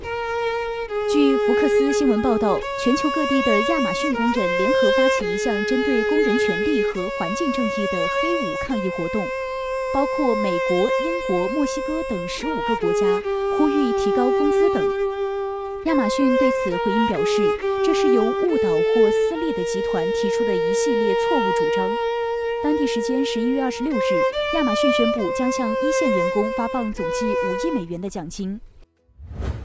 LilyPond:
\new Staff \with { instrumentName = "violin" } { \time 4/4 \tempo 4 = 69 ais'4 gis'2 cis''4~ | cis''8. ais'16 c''4 gis'2 | cis''2 c''2~ | c''2~ c''16 ais'8 gis'8 g'8.~ |
g'2~ g'16 c''4 ais'8 gis'16~ | gis'16 g'4 a'4 ais'4.~ ais'16~ | ais'2.~ ais'8 c''8 | d''4 c''2 b'4 | }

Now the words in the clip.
据福克斯新闻报道，全球各地的亚马逊工人联合发起一项针对工人权利和环境正义的黑五抗议活动。包括美国、英国、墨西哥等十五个国家呼吁提高工资等。亚马逊对此回应表示，这是由误导或私利的集团提出的一系列错误主张。当地时间十一月二十六日，亚马逊宣布将向一线员工发放总计五亿美元的奖金。